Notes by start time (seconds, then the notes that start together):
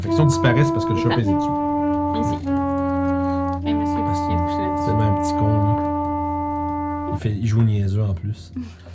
0.00 E4
1.20 D4
2.39 C#4
3.59 D4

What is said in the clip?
Fait que si on disparaît, c'est parce que le chat Attends. pesait dessus. Ici. Hé, monsieur, Ah, c'est- viens te coucher C'est là-dessus. tellement un petit con, là. Il, fait, il joue niaiseux en plus.